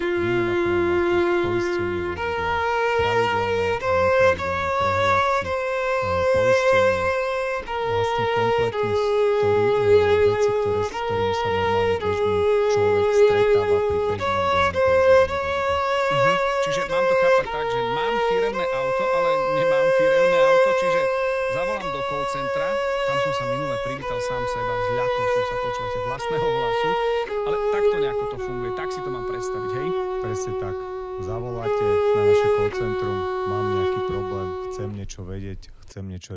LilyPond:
\new Staff \with { instrumentName = "violin" } { \time 4/4 \tempo 4 = 55 f'2 ais'4. c''8 | cis''4 c''2 ais'4 | gis'2 ais'4 gis'4~ | gis'4 cis''8 c''8 cis''4. c''8 |
ais'4 c''2. | cis''2 b'2 | ais'4 gis'4 fis'2~ | fis'4 gis'4 fis'2 | }